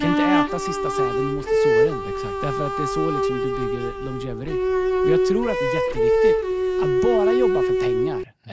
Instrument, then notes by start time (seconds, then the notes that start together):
viola
0.00 D4
0.47 G4
1.46 A4
1.89 G4
4.48 F#4
5.43 B4
5.95 A4
6.42 F#4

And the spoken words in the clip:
kan inte äta sista säden, du måste så den. Exakt. Därför att det är så liksom du bygger longevity. Och Jag tror att det är jätteviktigt. Att bara jobba för pengar, mm.